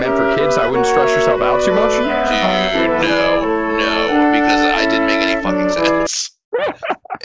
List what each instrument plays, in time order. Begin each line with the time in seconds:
0.00 bassoon C#4, clarinet G4, oboe A#4, flute E5
0.37 bassoon B3, oboe B4
0.71 bassoon A#3, clarinet F#4, oboe C#5, flute F#5
1.02 flute E5
1.35 bassoon B3, oboe B4, flute D5
1.69 bassoon A3
2.03 bassoon G#3, clarinet B3, flute E5
2.41 bassoon F#3
2.72 bassoon E3, clarinet E4, oboe A4
3.04 oboe G#4, flute D5
3.41 bassoon A3, oboe A4, flute C#5
4.07 clarinet D4, bassoon D4, flute F#5
4.73 bassoon C#4, clarinet E4, flute E5
5.40 bassoon F#3, clarinet D4, flute D5
5.74 bassoon E3, clarinet E4, oboe G#4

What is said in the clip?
meant for kids. So I wouldn't stress yourself out too much. Yeah. Dude, yeah. no, no, because I didn't make any fucking sense.